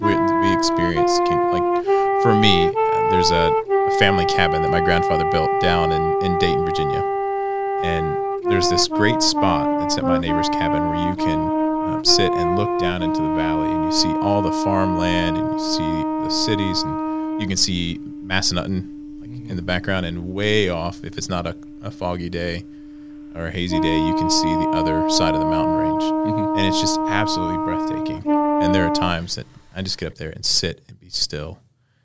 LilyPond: \new Staff \with { instrumentName = "saxophone" } { \time 4/4 \tempo 4 = 66 e'4 f'4 g'4 a'4 | g'1~ | g'4~ g'16 f'8 dis'8 d'8. c'16 d'8.~ | d'16 dis'4 f'4 dis'4.~ dis'16~ |
dis'2.~ dis'16 d'8.~ | d'1~ | d'2 dis'2~ | dis'2. d'4 | }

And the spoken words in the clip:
We we experience the kingdom. Like for me, uh, there's a, a family cabin that my grandfather built down in in Dayton, Virginia, and there's this great spot that's at my neighbor's cabin where you can uh, sit and look down into the valley, and you see all the farmland, and you see the cities, and you can see Massanutten like in the background, and way off, if it's not a, a foggy day or a hazy day, you can see the other side of the mountain range. Mhm. And it's just absolutely breathtaking. And there are times that I just get up there and sit and be still.